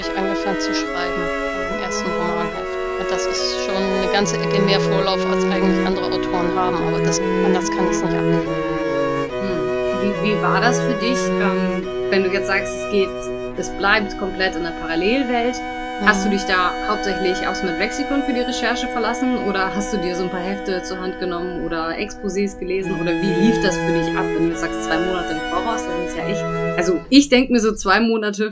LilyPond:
<<
  \new Staff \with { instrumentName = "violin" } { \time 4/4 \tempo 4 = 71 e''1 | dis''4 cis''2 b'4~ | b'2 cis''4 dis''4 | cis''2 dis''2 |
fis''1~ | fis''1~ | fis''2. gis''4~ | gis''4 fis''2 e''4 | }
  \new Staff \with { instrumentName = "violin" } { \time 4/4 b'4 cis''4 b'4 cis''4~ | cis''8 b'4. ais'4 fis'4 | gis'8 a'8 b'8 gis'8 ais'4 b'4~ | b'4 ais'4 b'2~ |
b'1~ | b'1~ | b'2.~ b'8 a'8 | b'8 gis'8 cis''4 b'2 | }
  \new Staff \with { instrumentName = "viola" } { \time 4/4 gis'2. fis'4~ | fis'8 gis'16 a'16 gis'4 fis'8 e'8 dis'4 | e'2. fis'4 | gis'4 fis'2. |
dis'1~ | dis'1~ | dis'2. e'4~ | e'2 dis'4 gis'4 | }
  \new Staff \with { instrumentName = "cello" } { \time 4/4 e'8 dis'8 cis'4 gis4 ais4 | b4 e4 fis4 b,4 | e8 fis8 gis8 e8 dis8 cis8 b,4 | e4 fis4 b,2~ |
b,4 b2.~ | b1~ | b2. e4~ | e4 a4 b4 e4 | }
>>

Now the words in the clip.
ich angefangen zu schreiben an dem ersten Romanheft. Und das ist schon eine ganze Ecke mehr Vorlauf, als eigentlich andere Autoren haben, aber das, anders kann ich es Hm. nicht abbilden. Hm. Wie, wie war das für dich, ähm, wenn du jetzt sagst, es geht, es bleibt komplett in der Parallelwelt? Hast du Mhm. dich da hauptsächlich aufs Medrexikon für die Recherche verlassen oder hast du dir so ein paar Hefte zur Hand genommen oder Exposés gelesen oder wie lief das für dich ab, wenn du jetzt sagst, zwei Monate im Voraus? Das ist ja echt. Also ich denke mir so zwei Monate